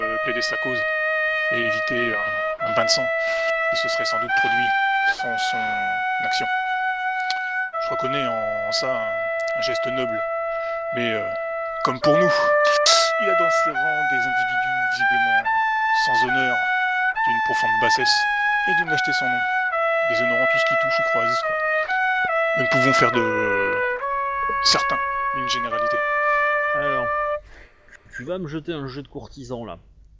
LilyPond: \new Staff \with { instrumentName = "trumpet" } { \time 4/4 \tempo 4 = 70 dis''2. e''4~ | e''4 g''4 fis''2~ | fis''4 e''2.~ | e''2 d''4 e''4 |
fis''4. g''8 a''4 fis''4 | a''4 gis''4 fis''4 e''4~ | e''4 dis''8 fis''8 e''4 b'4 | cis''2 d''2 | }